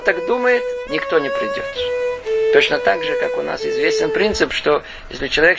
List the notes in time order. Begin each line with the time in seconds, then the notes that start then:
0.00 B4
0.87 C#5
1.75 B4
2.24 A4
2.67 B4
3.58 A4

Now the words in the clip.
так думает, никто не придет. Точно так же, как у нас известен принцип, что если человек